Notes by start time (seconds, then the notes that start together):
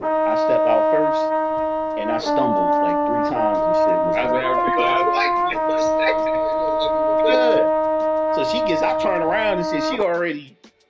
0.02 D#4
2.23 D4
3.33 D#4
4.42 F4
5.53 D#4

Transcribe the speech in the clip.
I step out first, and I stumbled like three times and shit. Was That's what happened to me last That's night. why you messed up. That's why you look like you. So she gets, I turn around and said, she already,